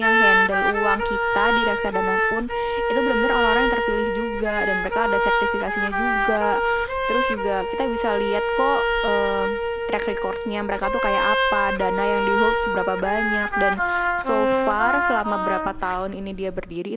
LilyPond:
\new Staff \with { instrumentName = "oboe" } { \time 4/4 \tempo 4 = 122 a'4 g'8 a'8 ais'2 | a'4 ais'2.~ | ais'4 gis'4 ais'4. gis'8 | g'4 ais'4 c''4 ais'4~ |
ais'1~ | ais'2 c''2 | ais'2~ ais'8 gis'4 g'8 | f'4 c'4 f'4 dis'4 | }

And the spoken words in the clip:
yang handle uang kita di reksadana pun itu benar-benar orang-orang yang terpilih juga dan mereka ada sertifikasinya juga. Terus juga kita bisa lihat kok eh, track recordnya mereka tuh kayak apa dana yang di hold seberapa banyak dan so far selama berapa tahun ini dia berdiri